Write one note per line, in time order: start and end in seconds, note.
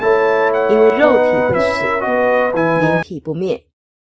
0.00 1.01 A3
0.00 1.00 E4
0.00 1.01 C#5
0.00 0.51 A5
0.53 1.53 F#5
1.00 1.51 B3
1.00 1.51 D#4
1.00 1.77 B4
1.52 2.06 C#4
1.52 2.00 E4
1.52 2.01 E5
1.79 2.05 A#4
2.00 2.53 B3
2.00 2.51 F#4
2.00 3.03 B4
2.00 2.51 D#5
2.53 3.03 E3
2.53 2.81 E4
2.53 3.03 G#5
2.81 3.03 D#4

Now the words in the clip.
因为肉体会死，灵体不灭，